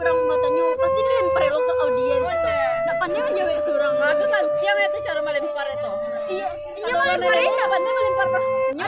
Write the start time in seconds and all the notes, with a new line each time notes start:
0.00 B4
0.76 C5
1.54 B4
2.28 E5
3.04 D5
7.22 C5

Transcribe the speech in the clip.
orang matanya pasti dilempar lo ke audiens itu. Nggak pandai aja wek surang. Itu santiang itu cara melempar itu. iya iya melempar Ini apa dia melempar tuh? iya